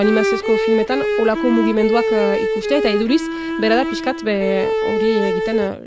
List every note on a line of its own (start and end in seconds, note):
0.00 0.43 G4
0.43 0.86 A4
0.88 1.32 G#4
1.34 1.76 E4
1.76 2.62 A4
2.62 3.06 G#4
3.08 4.38 E4
4.38 5.68 A4